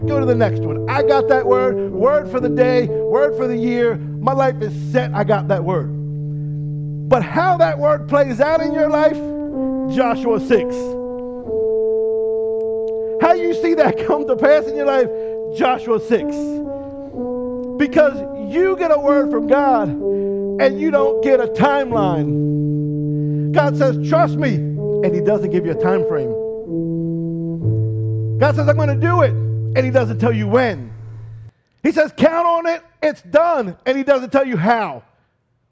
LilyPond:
\new Staff \with { instrumentName = "tuba" } { \time 4/4 \tempo 4 = 63 a,4 a8 g8 fis8 d8 a4 | d1~ | d4 d'4 c'4 b4 | a1~ |
a4 d'8 cis'8 b4 cis'4 | d'4 g4 a4 d4~ | d2 gis4 a4 | e4 a,2. | }